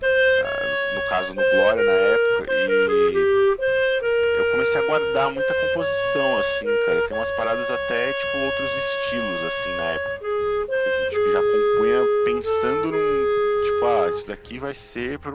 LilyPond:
\new Staff \with { instrumentName = "clarinet" } { \time 4/4 \tempo 4 = 135 c''4 cis''2 c''4 | ais'4. c''8 ais'8 gis'8 g'4 | c''4 ais'2. | c''4 cis''2 ais'4 |
cis''1~ | cis''2. gis'4 | c''4 gis'2. | a'4 gis'2. | }